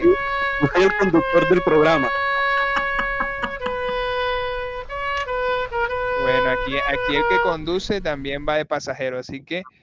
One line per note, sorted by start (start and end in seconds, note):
0.00 0.71 C#5
0.71 1.12 G#4
1.13 1.54 C5
1.54 3.59 C#5
3.59 4.84 B4
4.88 5.26 C#5
5.26 5.67 B4
5.71 5.88 A#4
5.88 6.70 B4
6.70 6.91 C#5
6.92 7.12 B4
7.14 7.55 A#4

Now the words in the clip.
soy el conductor del programa. Bueno, aquí, aquí el que conduce también va de pasajero, así que